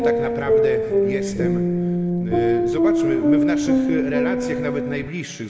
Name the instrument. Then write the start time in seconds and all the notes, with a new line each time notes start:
tuba
0.00 A#3
0.45 A3
0.89 G3
1.38 F3
2.31 F4
2.75 E4
3.21 D4
3.66 C4
4.11 B3